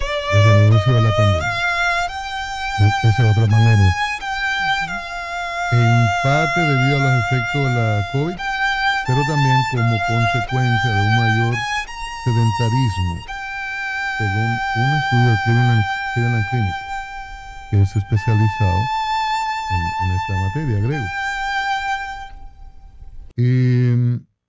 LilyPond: \new Staff \with { instrumentName = "violin" } { \time 4/4 \tempo 4 = 86 d''4 dis''4 f''4 g''4~ | g''4 gis''4 g''4 f''4~ | f''1 | g''4 a''4 f''4 g''4~ |
g''8 gis''8 ais''2 g''4~ | g''1~ | g''2 a''2~ | a''2 g''2 | }